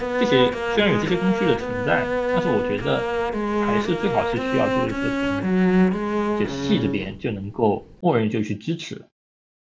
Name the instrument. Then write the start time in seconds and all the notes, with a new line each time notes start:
cello
0.00 B3
0.53 A#3
0.79 G#3
1.08 A#3
1.59 B3
2.80 A#3
3.33 G#3
3.85 A#3
4.37 C4
4.90 C#4
5.42 F#3
5.92 G#3
6.47 C#3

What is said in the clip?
这些虽然有这些工具的存在，但是我觉得还是最好是需要，就是说从解释器这边就能够默认就去支持。